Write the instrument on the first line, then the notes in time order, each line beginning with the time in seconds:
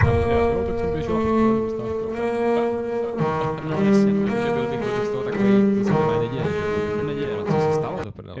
double bass
0.01 A#3
1.07 A3
2.14 A#3
3.19 D#3
3.75 G3
4.29 A#3
4.80 G#3
5.35 G3
5.90 D#3
6.42 G#3
7.49 D#3